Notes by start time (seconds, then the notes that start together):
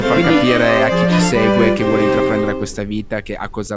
0.00 A3 C4 C5 F5
0.21 B3 D4 D5
0.45 C4 D#4 D#5
0.63 G4 C5
0.88 F3 G#4 D5
1.09 D4 B4 D#5
1.20 A4 F5
1.32 G3 G4 B4 D5
1.57 F4
1.77 C3 D#4 G4 C5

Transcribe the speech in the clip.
e far quindi... capire a chi ci segue che vuole intraprendere questa vita che a cosa